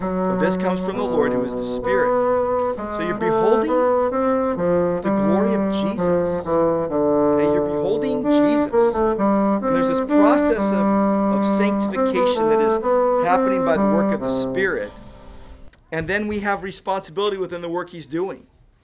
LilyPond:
\new Staff \with { instrumentName = "bassoon" } { \time 4/4 \tempo 4 = 131 fis2 b,2 | b2 gis4 a4 | b4 c'4 f4 g4~ | g4 f4 e4 d4~ |
d2 d'4 ais8 a8 | g4 c'4 d'4 g4~ | g2 c'8 b8 a4 | b4 c'4 g4 c4 | }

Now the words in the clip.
For this comes from the Lord who is the Spirit. So you're beholding the glory of Jesus. Okay, you're beholding Jesus. And there's this process of, of sanctification that is happening by the work of the Spirit. And then we have responsibility within the work He's doing.